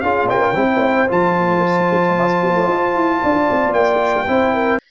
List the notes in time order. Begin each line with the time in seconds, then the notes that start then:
0.00 C#4 F4 G#4 F5
0.29 A#4 G5
0.53 C4 E4 C5
1.08 F3 F4 A5
2.67 F4
2.93 E4
3.22 D4 D5
3.50 C4
3.72 A#3 G5
4.27 C4 E4 C5
4.54 A#4